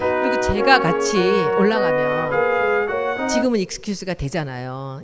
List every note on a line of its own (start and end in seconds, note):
0.00 0.56 B3
0.00 0.56 D#4
0.00 0.86 F#4
0.00 0.57 B4
0.56 1.13 A#3
0.56 1.14 C#4
0.56 1.73 C#5
0.86 1.15 G#4
1.14 1.71 F#3
1.14 2.29 F#4
1.14 1.71 A#4
1.71 2.29 B3
1.71 2.87 B4
1.71 2.30 D#5
2.30 2.60 A#3
2.30 2.87 G#4
2.30 2.87 F5
2.60 2.88 G#3
2.87 3.17 A#3
2.87 3.16 F#4
2.87 3.17 C#5
2.87 3.45 F#5
3.16 3.46 C4
3.16 3.45 D#4
3.16 3.46 D#5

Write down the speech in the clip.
그리고 제가 같이 올라가면 지금은 excuse가 되잖아요.